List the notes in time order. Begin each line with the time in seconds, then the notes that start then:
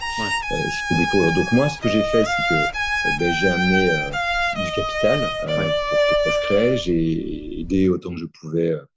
0.00 A#5
0.42 G#5
1.82 D#5
2.25 F5
2.73 G#5
3.19 G5
4.12 F5
4.55 D#5
5.47 D5